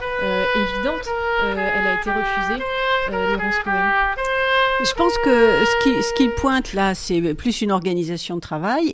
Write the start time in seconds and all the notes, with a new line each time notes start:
0.00 B4
1.06 A#4
1.55 G#4
2.06 G4
2.59 C5
3.11 A#4
3.38 G#4
3.65 G4
4.16 C5
4.95 A#4